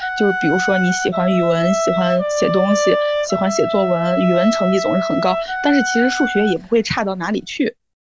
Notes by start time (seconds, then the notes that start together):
0.00 F#5
1.11 E5
2.18 D5
3.28 E5
5.46 F#5